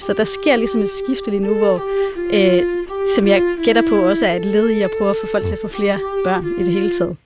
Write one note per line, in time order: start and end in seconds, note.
0.01 1.43 G4
1.43 1.77 A4
1.77 2.12 G4
2.15 2.86 F4
2.88 3.23 G4
3.23 3.57 F4
3.57 4.29 E4
4.29 5.71 A4
5.73 6.42 G4
6.42 7.12 F4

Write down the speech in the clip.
Så der sker ligesom et skifte lige nu, hvor øh, som jeg gætter på også er et led i at prøve at få folk til at få flere børn i det hele taget.